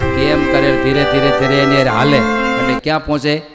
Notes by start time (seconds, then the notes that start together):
0.00 C4 E4 G4 C5
0.94 B3 D4 D5
1.40 E5
1.87 A3 C5 F5
2.34 C4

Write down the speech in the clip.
કેમ કરે? ધીરે ધીરે ધીરે એની હાલે. એટલે ક્યાં પહોંચે?